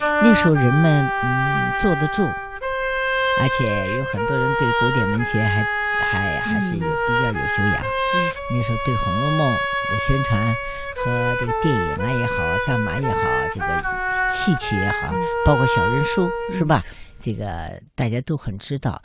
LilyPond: \new Staff \with { instrumentName = "oboe" } { \time 4/4 \tempo 4 = 115 d'4 g'2.~ | g'4 c''2. | ais'2 gis'2~ | gis'4 ais'4 gis'4 c''4 |
cis''1~ | cis''4 b'4 a'4 b'4~ | b'4 a'4 g'8 fis'4. | gis'4 ais'2. | }